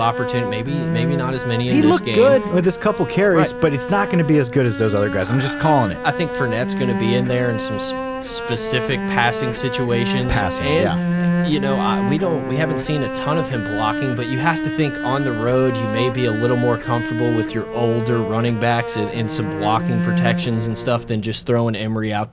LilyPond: \new Staff \with { instrumentName = "cello" } { \time 4/4 \tempo 4 = 91 b4 e4 b8 fis8 gis4 | ais4 b2 cis'4 | d'4 b4 g4 c'4~ | c'8 ais8 a8 g8 a8 b8 g8 c'8~ |
c'8 f4 g4 c4 c'8~ | c'8 d'4 dis'4 d'4 c'8~ | c'8 d'4 dis'4 a4. | ais4 dis4 f4 ais,4 | }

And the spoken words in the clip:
opportunities. Maybe, maybe not as many in he this looked game. good with his couple carries, Right. but it's not going to be as good as those other guys. I'm just calling it. I think Fournette's going to be in there in some specific passing situations. Passing, and, yeah. You know, I, we don't, we haven't seen a ton of him blocking, but you have to think on the road, you may be a little more comfortable with your older running backs and, and some blocking protections and stuff than just throwing Emery out